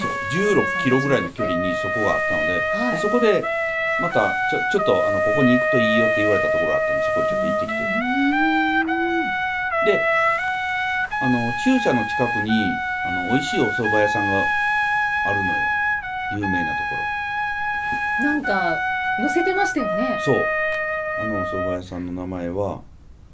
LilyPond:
\new Staff \with { instrumentName = "trumpet" } { \time 4/4 \tempo 4 = 88 cis''2 dis''2~ | dis''4 e''4 fis''4 dis''4~ | dis''2.~ dis''16 e''8 fis''16~ | fis''16 g''8. fis''4~ fis''16 e''4 fis''8.~ |
fis''16 gis''2 fis''4.~ fis''16~ | fis''16 gis''2.~ gis''16 fis''8 | gis''2. fis''4~ | fis''4 dis''2. | }